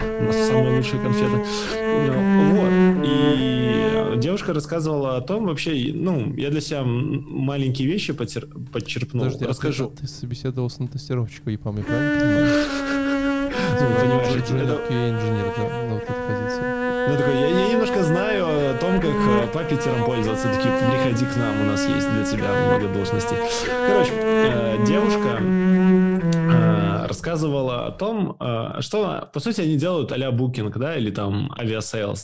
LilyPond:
\new Staff \with { instrumentName = "cello" } { \time 4/4 \tempo 4 = 71 a4 gis4 a8 g8 fis8 d8 | a4 d2.~ | d1~ | d2 d'4 cis'4 |
b4 ais2 b4~ | b2 ais8 gis8 ais4 | c'4 cis'4. b8 ais4 | b8 a8 gis4 fis4 e4 | }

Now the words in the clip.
у нас самые лучшие конфеты. Вот. И девушка рассказывала о том вообще, ну, я для себя маленькие вещи потер, подчерпнул. Подожди, Расскажу. А ты, ты собеседовал с тестировщиком ЕПАМ, я правильно понимаю? Ну, типа, понимаешь, QA инженер, да, ну вот эта позиция. Ну, такой, я, я немножко знаю о том, как э, Puppeteer ом пользоваться. Такие, приходи к нам, у нас есть для тебя много должностей. Короче, э, девушка Э, рассказывала о том, э, что, по сути, они делают а-ля Booking, да, или там Aviasales,